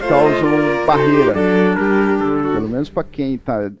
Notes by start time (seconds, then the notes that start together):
0.00 A3 F4 C5 F5
0.24 D#5
0.44 A#3 A#4 D5
0.88 D#4 F#4 A4 C5
1.10 G4
1.32 F#3 D4 A4 D5
1.75 G3 G4 A#4
2.19 D3 A4
2.42 F#4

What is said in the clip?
causam barreira. Pelo menos para quem tá,